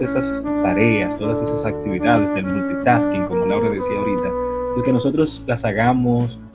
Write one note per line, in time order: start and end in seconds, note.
0.00 0.42 C#4
0.42 1.19 D4
1.19 1.97 D3
1.98 2.42 D4
2.42 2.86 C#4
2.88 3.30 D4
3.30 3.74 A#3
3.77 5.09 B3